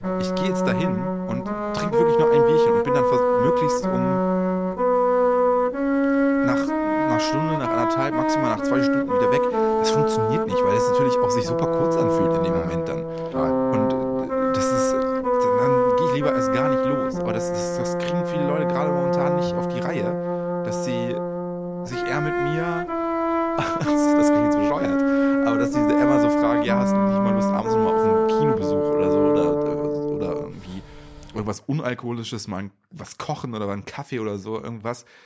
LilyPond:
\new Staff \with { instrumentName = "bassoon" } { \time 4/4 \tempo 4 = 63 fis4. gis8 ais4 b4 | fis4 b4 cis'4 dis'4 | e'8 dis'8 cis'8 b8 a4 b4 | e2 c4 c'4 |
b4 c'4 f2~ | f2. f'4 | e'4 d'4 cis'4 d'4 | g4 a4 d2 | }